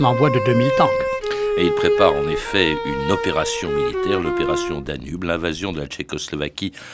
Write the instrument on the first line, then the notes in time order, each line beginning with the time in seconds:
violin
0.00 C5
1.21 G#4
2.43 A#4
3.65 G#4
3.93 F#4
4.23 F4